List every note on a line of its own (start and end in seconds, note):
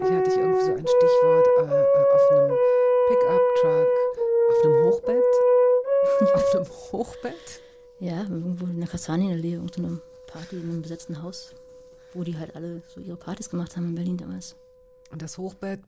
0.00 0.81 F#4
0.84 1.67 B4
1.68 2.49 C#5
2.49 4.16 B4
4.17 5.00 A#4
5.03 5.84 B4
5.84 6.67 C#5
6.67 15.83 B4